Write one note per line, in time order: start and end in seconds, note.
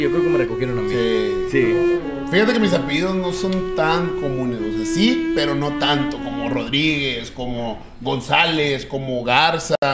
0.00 0.48 F4
0.48 1.50 F#4
1.52 2.00 F4
2.00 3.03 C#4
3.07 4.58 F#4
4.58 5.61 E4
5.65 6.15 D4
6.15 6.67 C#4